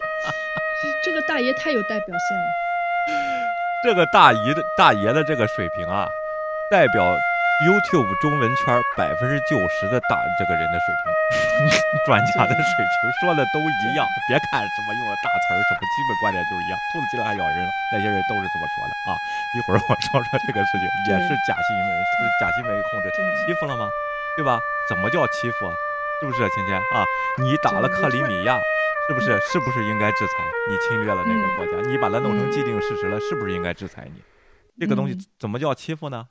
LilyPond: \new Staff \with { instrumentName = "trumpet" } { \time 4/4 \tempo 4 = 57 dis''2 f''2 | dis''2~ dis''8 f''4 cis''8~ | cis''8 dis''4 f''4 dis''4 f''8~ | f''8 g''4 gis''4 f''8 ais''8 gis''8~ |
gis''8 g''4 gis''2 g''8~ | g''8 f''4 dis''4 d''4.~ | d''4 c''4 d''4 dis''8 d''8 | c''4 ais'8 c''8 gis'2 | }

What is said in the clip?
这个大爷太有代表性了。这个大姨的大爷的这个水平啊，代表 YouTube 中文圈百分之九十的大这个人的水平，专家的水平说的都一样。别看什么用的大词儿，什么基本观点就是一样。兔子进来还咬人吗？那些人都是这么说的啊。一会儿我说说这个事情，也是假新闻，是不是假新闻控制欺负了吗？对吧？怎么叫欺负啊？是不是芊芊啊？你打了克里米亚。是不是？是不是应该制裁你侵略了那个国家？你把它弄成既定事实了，是不是应该制裁你？这个东西怎么叫欺负呢？